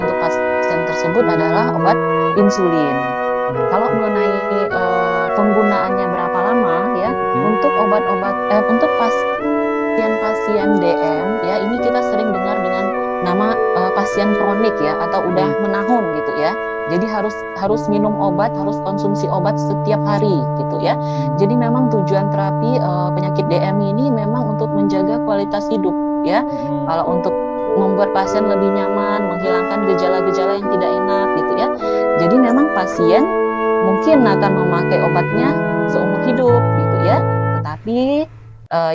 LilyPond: <<
  \new Staff \with { instrumentName = "trumpet" } { \time 4/4 \tempo 4 = 51 b'4. cis''8 dis''4 e''4 | fis''8 e''8 d''4 cis''4 d''4 | e''4 fis''4. e''8 d''4~ | d''4 cis''2 fis''4~ |
fis''1~ | fis''1 | e''2 d''4 e''8 d''8 | cis''4 b'2 a'4 | }
  \new Staff \with { instrumentName = "horn" } { \time 4/4 fis'4 gis'8 ais'8 b'2 | cis''4 b'4 ais'4 b'4 | a'2 d''8 cis''8 b'4~ | b'4 a'2.~ |
a'1~ | a'2. b'4~ | b'4 a'8 g'8 fis'4 e'4~ | e'4 fis'4 e'8 d'8 cis'4 | }
  \new Staff \with { instrumentName = "trombone" } { \time 4/4 dis'4 e'4 fis'4 gis'4 | fis'1 | e'4 d'8 e'8 fis'2 | e'2. d'4~ |
d'1~ | d'1~ | d'4 cis'4 d'4 b4 | a2 gis4 e4 | }
  \new Staff \with { instrumentName = "tuba" } { \time 4/4 b4 e4 b4 ais8 gis8 | ais4 b4 fis4 b8 cis'8 | d'8 cis'8 d'8 cis'8 b4. a8 | gis4 a2 d4~ |
d1~ | d4 d'4. cis'8 b8 a8 | g4 a4 b4 gis4 | a4 d4 e4 a,4 | }
>>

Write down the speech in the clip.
untuk pasien tersebut adalah obat insulin. Hmm. Kalau mengenai uh, penggunaannya berapa lama ya hmm. untuk obat-obat eh, untuk pasien pasien-pasien DM ya ini kita sering dengar dengan nama uh, pasien kronik ya atau udah hmm. menahun gitu ya. Jadi harus harus minum obat, harus konsumsi obat setiap hari gitu ya. Hmm. Jadi memang tujuan terapi uh, penyakit DM ini memang untuk menjaga kualitas hidup ya. Hmm. Kalau untuk membuat pasien lebih nyaman, menghilangkan gejala-gejala yang tidak enak gitu ya. Jadi memang pasien mungkin akan memakai obatnya seumur hidup gitu ya. Hmm. Tetapi uh,